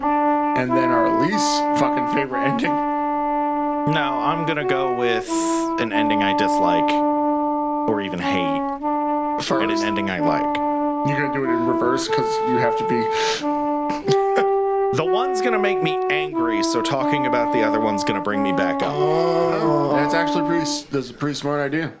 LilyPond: \new Staff \with { instrumentName = "saxophone" } { \time 4/4 \tempo 4 = 92 d'4 e'4 d'4. cis'8 | d'2. fis'4 | e'4 d'2.~ | d'8 cis'4 d'4 e'4 d'8~ |
d'4. e'4 a'4.~ | a'8 d'4 g'4. fis'4~ | fis'4 e'4 d'2 | cis'4 fis'4 e'8 d'4. | }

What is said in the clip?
and then our least fucking favorite ending. No, I'm gonna go with an ending I dislike or even hate, and an ending I like. You're gonna do it in reverse because you have to be. The one's gonna make me angry, so talking about the other one's gonna bring me back up. Oh. That's actually pretty. That's a pretty smart idea.